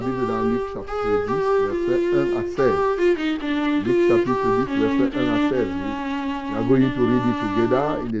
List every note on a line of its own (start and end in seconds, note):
0.00 0.85 G4
0.87 1.27 G#4
1.27 1.69 G4
1.69 2.55 F4
2.57 2.98 G4
2.98 3.16 F4
3.16 3.37 D#4
3.41 3.84 D4
3.85 4.26 F4
4.26 4.66 G4
4.66 5.09 C#4
5.13 5.53 D4
5.53 6.80 C#4
6.80 8.08 D4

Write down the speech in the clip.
Bible dans Luc chapitre 10, versets 1 à 16. Luc chapitre 10, versets 1 à 16. We, we are going to read it together in the